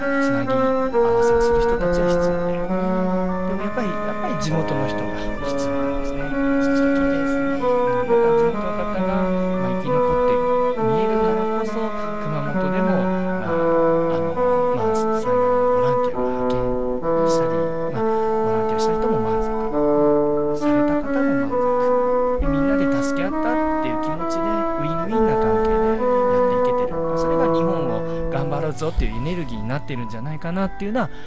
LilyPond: \new Staff \with { instrumentName = "bassoon" } { \time 4/4 \tempo 4 = 67 cis'8 c'8 ais4 f4 fis4 | gis4 gis,4 cis4 cis'4~ | cis'8 b8 ais8 gis8 fis4 b4 | a4 gis4 fis4 e4 |
b8 a8 b4 b,4 e4 | a2 d4 d'8 cis'8 | b4 cis'4 dis'4 e'4 | a4 b4 e2 | }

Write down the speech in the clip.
つなぎ合わせをする人たちは必要で。うん。でもやっぱりやっぱり地元の人が必要なんですね。その時うですね。うん、だから地元の方が、まあ、生き残って見えるからこそ、熊本でも、まああのまあ、災害のボランティアが派遣うんしたり、まあ、ボランティアした人も満足。された方も満足でみんなで助け合ったっていう気持ちでウィンウィンな関係でうん。やっていけてるのか。それが日本を頑張ろうぞっていうエネルギーになってるんじゃないかなっていうのは